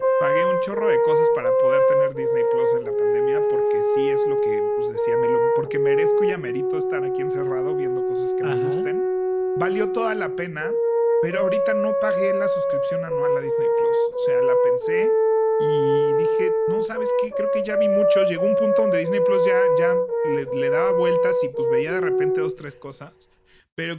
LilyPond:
\new Staff \with { instrumentName = "horn" } { \time 4/4 \tempo 4 = 85 c''4 ais'4 c''4 ais'4 | gis'2. ais'4 | gis'4 fis'2.~ | fis'2. ais'4 |
cis''2~ cis''8 b'8 ais'4 | b'4 a'2. | b'8 cis''8 d''4 cis''4 b'4~ | b'8 ais'8 b'4. ais'8 fis'4 | }